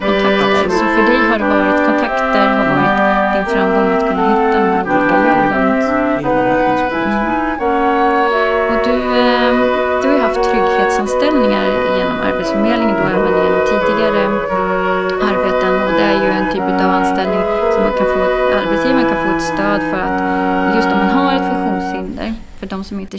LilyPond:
<<
  \new Staff \with { instrumentName = "flute" } { \time 4/4 \tempo 4 = 87 d''4 c''4 d''4 e''4 | d''4 e''4 fis''4 g''4 | e''4 fis''4 gis''4 fis''4 | e''4 dis''4. e''8 fis''4 |
dis''2 e''4 dis''4 | cis''2 dis''4 gis''4 | fis''4 e''4 dis''4 gis''4~ | gis''4 fis''2. | }
  \new Staff \with { instrumentName = "oboe" } { \time 4/4 b'4 a'4 g'2~ | g'2 a'4 g'4~ | g'4 b'2 cis''4~ | cis''4 b'2 cis''4 |
b'2~ b'8 ais'8 b'4~ | b'4 ais'4 b'2 | ais'4 b'2.~ | b'4 ais'2. | }
  \new Staff \with { instrumentName = "clarinet" } { \time 4/4 g'4 e'4 d'4 c'4 | b4 c'2 d'4 | c'8 d'8 dis'4 e'8 dis'8 cis'4 | fis'1~ |
fis'2 e'4 fis'4 | gis'4 fis'2 e'8 dis'8 | cis'4 gis'4 fis'4 e'4~ | e'16 dis'8. cis'2. | }
  \new Staff \with { instrumentName = "bassoon" } { \time 4/4 g4 a4 b4 c'4 | g4 ais4 a4 b4 | c'4 b4 e'4 ais4~ | ais4 b2 ais4 |
b4 b,4 cis4 dis4 | e4 fis4 b,4 e4 | fis4 gis8 ais8 b4 e4~ | e4 fis2. | }
>>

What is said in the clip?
kontakter. Absolut. Så för dig har det varit kontakter, har mm. varit din framgång att kunna hitta de här olika jobben. Det har varit hela vägen skulle jag mm. säga. Och du, ehm, du har ju haft trygghetsanställningar genom Arbetsförmedlingen då mm. även genom tidigare arbeten och det är ju en typ av anställning som man kan få, arbetsgivaren kan få ett stöd för att just om man har ett funktionshinder, för de som inte